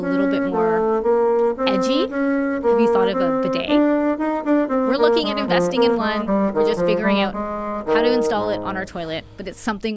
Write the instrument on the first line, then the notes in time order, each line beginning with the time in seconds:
bassoon
0.00 C#4
0.51 A3
1.02 A#3
1.57 C4
2.09 C#4
2.62 A#3
3.11 C4
3.67 D4
4.18 D#4
4.44 D4
4.68 C4
4.97 A#3
5.22 G#3
5.46 F3
5.75 A#3
5.98 G#3
6.26 G3
6.54 D#3
6.75 F3
7.02 G3
7.33 G#3
7.85 D#3
8.35 G#2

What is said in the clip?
little bit more edgy, have you thought of a bidet? We're looking at investing in one. We're just figuring out how to install it on our toilet, but it's something